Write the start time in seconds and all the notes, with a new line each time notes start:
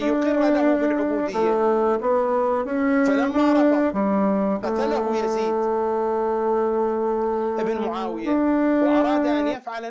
0.00 D4
1.32 A3
2.00 B3
2.65 C#4
3.32 D4
3.93 G3
4.62 A3
8.23 D4